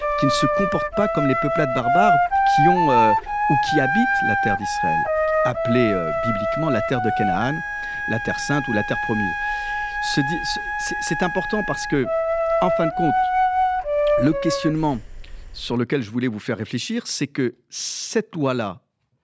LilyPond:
\new Staff \with { instrumentName = "flute" } { \time 4/4 \tempo 4 = 130 d''2 e''2 | f''4 g''4 a''4 gis''4 | g''2 gis''4 dis''4 | e''2. fis''4 |
gis''1~ | gis''1~ | gis''2 e''2 | fis''2 d''4 cis''4 | }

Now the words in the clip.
qu'ils ne se comportent pas comme les peuplades barbares qui ont euh, ou qui habitent la terre d'Israël, appelée euh, bibliquement la terre de Canaan, la terre sainte ou la terre promise. C'est important parce que, en fin de compte, le questionnement sur lequel je voulais vous faire réfléchir, c'est que cette loi-là,